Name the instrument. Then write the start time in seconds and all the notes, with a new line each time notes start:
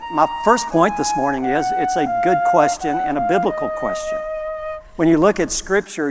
flute
0.00 A#5
0.70 G#5
1.39 F#5
2.06 F5
2.78 F#5
3.15 F5
3.46 D#5